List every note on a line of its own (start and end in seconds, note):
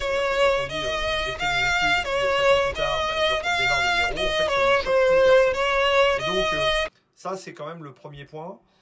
0.00 0.69 C#5
0.69 1.38 D#5
1.39 2.04 F5
2.04 2.73 C#5
2.75 3.42 D#5
3.42 4.11 F5
4.16 4.47 D#5
4.47 4.82 C#5
4.84 5.53 C5
5.53 6.19 C#5
6.19 6.88 D#5